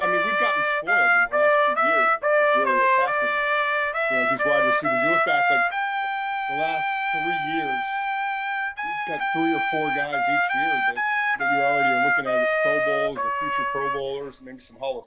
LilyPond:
\new Staff \with { instrumentName = "trumpet" } { \time 4/4 \tempo 4 = 137 d''2 f''4 d''4 | e''4 d''4 c''4 d''4~ | d''4 e''4 d''4 e''4 | f''4 g''2.~ |
g''1 | gis''4 g''2 f''4 | g''4 gis''4 f''2 | dis''2 cis''2 | }